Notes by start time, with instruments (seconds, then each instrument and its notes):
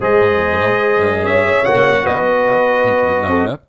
0.00 tuba G#3, trombone G#4, horn C5, trumpet D#5
1.22 tuba C#4, horn C#5, trumpet E5
1.65 tuba A#3, trombone F#4, trumpet F#5
2.03 tuba B3, horn B4, trumpet D#5
3.27 tuba C4, horn A4